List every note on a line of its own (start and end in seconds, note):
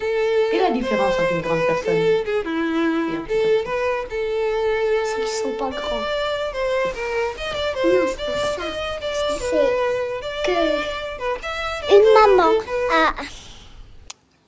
0.00 0.79 A4
0.81 1.42 C5
1.42 1.82 B4
1.84 2.24 A4
2.25 2.44 G#4
2.44 3.26 E4
3.28 3.65 A4
3.65 4.06 B4
4.10 5.71 A4
5.71 6.52 D5
6.52 6.93 C5
6.94 7.35 A#4
7.37 7.54 D#5
7.54 7.74 D5
7.74 8.15 C5
8.18 8.58 D5
8.59 9.00 D#5
9.00 9.40 D5
9.40 10.21 B4
10.21 11.18 D5
11.18 11.38 B4
11.42 11.82 E5
11.82 12.02 D5
12.04 12.21 C5
12.21 12.42 B4
12.43 12.64 A4
12.66 13.07 B4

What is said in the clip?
Quelle est la différence entre une grande personne et un petit enfant? C'est qu'ils sont pas grands. Non, c'est pas ça. C'est que une maman a,